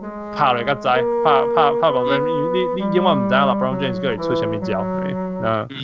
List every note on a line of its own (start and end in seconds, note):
0.00 0.92 G#3
0.92 1.85 A#3
1.85 2.77 B3
2.77 3.69 G3
3.69 4.15 F#3
4.16 4.60 E3
4.60 5.52 F#3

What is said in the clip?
怕了个灾，怕怕怕保证，因为你你永远唔知道 LeBron James 会出什么招，哎，那